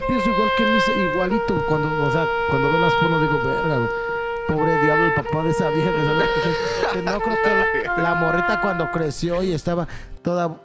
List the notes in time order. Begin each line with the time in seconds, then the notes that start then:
0.00 C5
1.30 A#4
4.57 A4
5.24 A#4
7.18 A4
7.85 F4